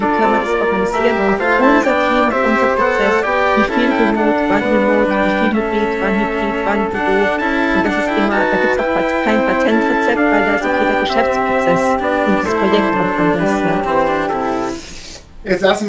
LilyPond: <<
  \new Staff \with { instrumentName = "trumpet" } { \time 4/4 \tempo 4 = 130 d''2 e''4 f''8 a''8 | g''4 e''4 fis''4 g''4 | a''8 g''8 fis''2 g''4 | e''2. fis''4 |
a''4 fis''8 g''8 a''4 g''4~ | g''4 a''4 f''4 g''4 | e''2 d''4 c''4~ | c''4 b'4 c''4 a'4 | }
  \new Staff \with { instrumentName = "flute" } { \time 4/4 a'4 ais'2 c''4 | d''4 c''2 d''4 | a'2 b'2 | a'1~ |
a'2 b'2 | c''4 a'2 g'4~ | g'2. a'4~ | a'4 g'2. | }
  \new Staff \with { instrumentName = "cello" } { \time 4/4 f'2 g'4 f'8 e'8 | d'4 g'4 a'4 g'4 | e'4 d'2. | cis'2. d'4 |
e'4 d'8 e'8 fis'4 e'4~ | e'2 d'2 | c'2 d'4 e'4 | d'2 c'8 d'8 e'4 | }
  \new Staff \with { instrumentName = "bassoon" } { \time 4/4 d'8 c'8 ais4 a8 g8 a4 | b4 c'4 b8 a8 b4 | cis'4 d'4 b4 g4 | a2. d'4 |
cis'4 d'4 dis'4 e'4 | c'4 cis'4 d'4 b4 | c'2 b4 a8 g8 | fis8 d8 g8 fis8 e4 c4 | }
>>